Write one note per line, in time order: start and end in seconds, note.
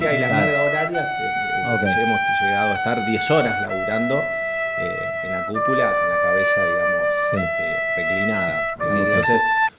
0.00 0.91 E5
0.93 1.85 F#5
1.85 2.74 G5
2.74 3.67 F#5
3.69 5.53 E5
5.53 7.36 D5
7.36 8.74 E5
8.79 9.23 D5
9.23 9.69 A5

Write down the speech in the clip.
Y la carga horaria, eh, hemos llegado a estar 10 horas laburando eh, en la cúpula con la cabeza, digamos, este, reclinada. Entonces,